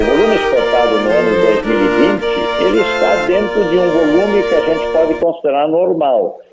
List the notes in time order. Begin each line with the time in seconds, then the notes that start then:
0.00 D#3 G4 A#4 D#5
0.54 A#3 F4 D5
1.07 F3 A4 C5
1.38 D#4
1.62 A#2 D4 F4 A#4
2.17 A#3 F4 A#4 D5
2.74 A3 C5 F5
3.30 A#3 A#4 D5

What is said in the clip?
Volume exportado no ano 2020, ele está dentro de um volume que a gente pode considerar normal.